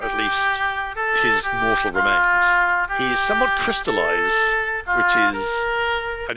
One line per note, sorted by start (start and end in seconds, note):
0.00 0.95 G4
0.95 1.42 A4
1.42 1.91 G4
1.94 2.88 F4
2.88 3.84 G4
3.86 4.83 A4
4.86 5.32 F4
5.32 6.29 A#4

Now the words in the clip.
at least his mortal remains. He's somewhat crystallized, which is an